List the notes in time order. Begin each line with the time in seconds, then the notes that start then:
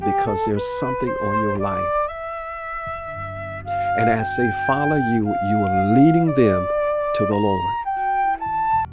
0.00 G4
0.26 A4
0.55 B4
1.05 C5
1.59 D5
2.07 E5
3.65 F5
4.17 G5
5.25 F5
6.26 D5
7.31 A#5
7.84 G5
8.39 A5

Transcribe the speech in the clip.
because there's something on your life. And as they follow you, you are leading them to the Lord.